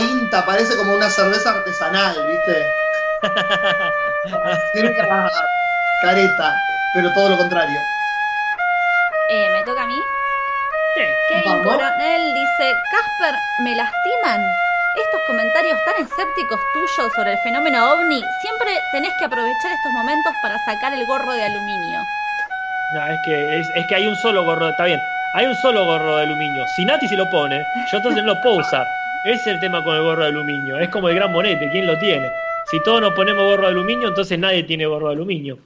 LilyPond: \new Staff \with { instrumentName = "trumpet" } { \time 4/4 \tempo 4 = 56 d''2 dis''4 d''4 | dis''4 f''4 g''4 gis''4 | f''8 dis''8 cis''4 dis''4 f''4 | gis''4 f''4 dis''4 cis''4 |
f''4 fis''4 a''4 gis''4~ | gis''4 fis''2.~ | fis''1~ | fis''4 e''4. d''4. | }